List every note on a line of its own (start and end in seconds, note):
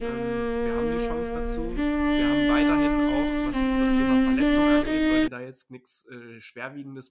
0.00 1.76 A#3
1.76 3.53 D4
3.53 4.39 C4
4.39 4.83 D4
4.85 5.28 D#4